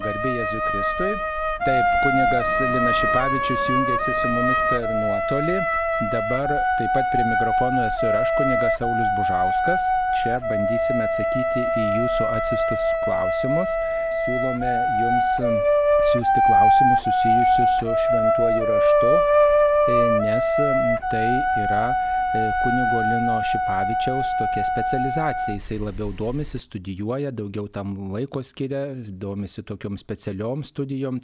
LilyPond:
\new Staff \with { instrumentName = "flute" } { \time 4/4 \tempo 4 = 75 dis''2 f''4 dis''4 | cis''4 dis''4 e''2 | fis''2 e''4 fis''4~ | fis''4 e''2.~ |
e''2~ e''16 fis''4 d''8.~ | d''16 g''4 fis''4 e''4 d''8.~ | d''4~ d''16 e''4 fis''4.~ fis''16~ | fis''1 | }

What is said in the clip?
Garbėjai Jėzui Kristui. Taip, kunigas Linas Šipavičius jungiasi su mumis per nuotolį. Dabar taip pat prie mikrofono esu ir aš, kunigas Saulis Bužauskas. Čia bandysime atsakyti į jūsų atsistus klausimus. Siūlome jums siūsti klausimus susijusius su šventuoju raštu nes tai yra e, kunigo Lino Šipavičiaus tokia specializacija. Jisai labiau domisi, studijuoja, daugiau tam laiko skiria, domisi tokiom specialiom studijom.